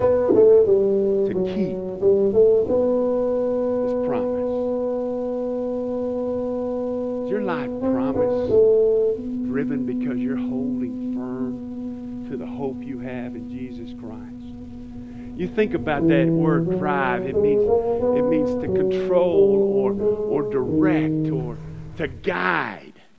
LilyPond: \new Staff \with { instrumentName = "tuba" } { \time 4/4 \tempo 4 = 90 b8 a8 g4 fis4 g8 a8 | b1~ | b2.~ b8. c'16~ | c'16 b8 a4 b2~ b16~ |
b1~ | b1 | e4 fis4 gis8 ais8 b4 | fis4 g4 gis4 dis4 | }